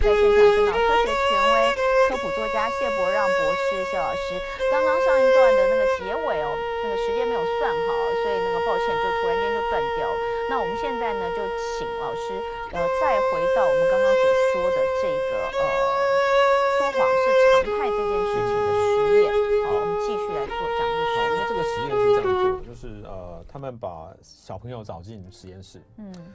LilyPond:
\new Staff \with { instrumentName = "violin" } { \time 4/4 \tempo 4 = 85 gis'4 ais'8 cis''4 c''8 cis''4~ | cis''2~ cis''8 c''4.~ | c''8 ais'2.~ ais'8~ | ais'1~ |
ais'2 c''2~ | c''2 cis''2 | c''4 gis'2.~ | gis'4 ais'2 gis'8 fis'8 | }